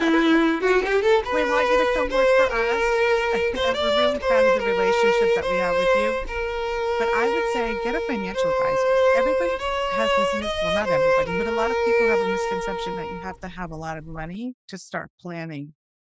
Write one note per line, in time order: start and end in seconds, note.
0.00 0.61 E4
0.61 0.81 F#4
0.85 1.02 G4
1.02 1.22 A4
1.25 2.08 B4
2.10 2.49 C5
2.49 3.53 A#4
3.55 3.73 C5
3.73 4.15 D5
4.21 4.59 C5
4.59 5.41 A#4
5.41 6.24 C5
6.27 8.34 A#4
8.34 9.59 C5
9.59 10.42 C#5
10.42 10.83 D#5
10.84 11.25 C5
11.25 13.34 A#4